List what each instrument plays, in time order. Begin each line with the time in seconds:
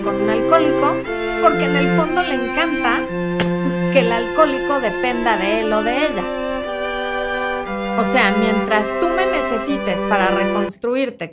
0.00 cello C3, viola E4, violin G4 C5
1.03 cello A3, viola F4, violin A4 F5
1.53 cello F3
2.04 cello C4, violin C5 G5
2.57 viola E4
3.07 cello F3, viola F4, violin A5
4.12 cello F4
5.10 cello E4
5.60 cello D4, violin D5
6.12 cello C4
6.64 cello B3, viola G4, violin G5
7.65 cello G3, violin B4 F5
8.67 cello C4, violin C5 E5
9.67 cello G3, violin B4 D5
10.18 viola F4